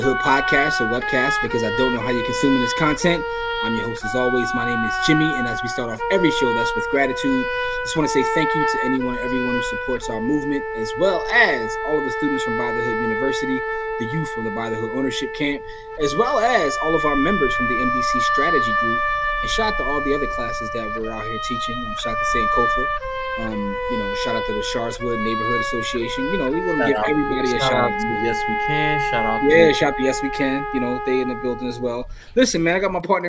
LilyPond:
\new Staff \with { instrumentName = "oboe" } { \time 4/4 \tempo 4 = 60 fis'4 gis'8 ais'8 b'4 ais'4 | fis'2 ais'4 b'4 | a'4 b'4 a'2~ | a'1 |
d''1~ | d''4 dis''4 d''4 c''8 b'8~ | b'4 cis''4 b'8 a'8 gis'4~ | gis'1 | }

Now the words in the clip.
Hood podcast or webcast because I don't know how you're consuming this content. I'm your host as always. My name is Jimmy. And as we start off every show, that's with gratitude. Just want to say thank you to anyone and everyone who supports our movement, as well as all of the students from Buy the Hood University, the youth from the Buy the Hood Ownership Camp, as well as all of our members from the MDC Strategy Group. And shout out to all the other classes that we're out here teaching. Um, shout out to Sankofa. Um, you know, shout out to the Sharswood Neighborhood Association. You know, we want to give everybody a shout, out. yes, we can. Shout out. Yeah, to- shout out to Yes We Can. You know, they in the building as well. Listen, man, I got my partner